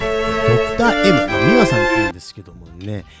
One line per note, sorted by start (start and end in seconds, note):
0.00 0.84 A3
0.00 1.25 A4
0.00 0.83 C#5
0.00 0.85 E5
0.83 1.27 D4
0.83 1.26 D5
0.83 1.27 F5
1.27 1.69 E4
1.27 1.71 G4
1.27 2.11 C5
1.27 1.68 G5
1.68 2.11 F4
1.68 1.89 F4
1.68 2.11 A5
1.89 2.10 E4